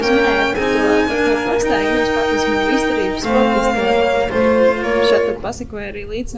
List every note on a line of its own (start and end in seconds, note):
0.00 0.54 A#3
0.00 0.54 C#4
0.00 0.53 A#4
0.00 0.54 G5
0.53 1.09 C4
0.53 1.07 D#4
0.53 1.07 G#4
0.53 1.62 G#5
1.07 1.61 A#3
1.07 1.60 D4
1.07 3.21 A#4
1.60 3.21 D#4
1.60 3.22 D#4
1.60 3.23 G5
3.22 3.74 A3
3.22 3.75 C4
3.22 3.76 C5
3.22 4.30 F5
3.74 4.28 A#3
3.74 4.31 C#5
4.28 4.81 A3
4.28 5.35 F4
4.28 4.83 C5
4.28 4.82 C5
4.81 5.35 A#3
4.81 5.36 A#4
4.81 5.36 C#5